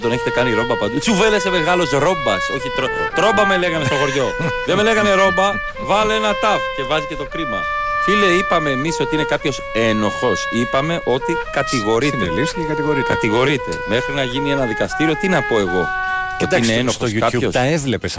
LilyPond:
\new Staff \with { instrumentName = "oboe" } { \time 4/4 \tempo 4 = 115 ais'2 b'2 | cis''4 b'8 a'8 g'4 c''4 | b'4 d''2 c''4~ | c''2 d''2~ |
d''4 ais'4 cis''2~ | cis''4. ais'8 dis''4 cis''8 b'8 | ais'2 b'4. ais'8 | gis'8 fis'8 gis'4 fis'2 | }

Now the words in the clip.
τον έχετε κάνει ρόμπα παντού. Τσουβέλεσε μεγάλος ρόμπας. Όχι τρό, τρόμπα με λέγανε στο χωριό. δεν με λέγανε ρόμπα, βάλε ένα ταφ και βάζει και το κρίμα. Φίλε, είπαμε εμείς ότι είναι κάποιος ένοχος. Είπαμε ότι κατηγορείται. Συνελήφθη και κατηγορείται. Κατηγορείται. Μέχρι να γίνει ένα δικαστήριο, τι να πω εγώ; Ότι Κοιτάξτε, είναι στο ένοχος YouTube κάποιος; τα έβλεπες